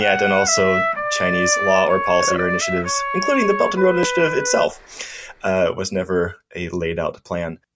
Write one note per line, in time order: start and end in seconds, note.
0.00 0.47 F#5
0.47 0.94 E5
0.95 1.88 D5
1.88 2.35 C#5
2.37 2.60 D5
2.60 2.83 E5
2.84 3.76 C#5
3.76 4.70 B4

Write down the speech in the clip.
yet, and also Chinese law or policy yeah. or initiatives, including the Belt and Road Initiative itself, uh, was never a laid out plan.